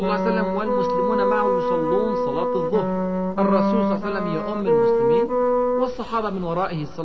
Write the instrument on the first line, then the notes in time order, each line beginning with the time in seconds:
bassoon
0.00 F#3
0.63 B3
2.71 F#3
3.35 G3
4.00 G#3
4.64 A#3
5.27 B3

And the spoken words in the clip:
الله عليه وسلم والمسلمون معه يصلون صلاة الظهر. الرسول صلى الله عليه وسلم يؤم المسلمين والصحابة من ورائه صلى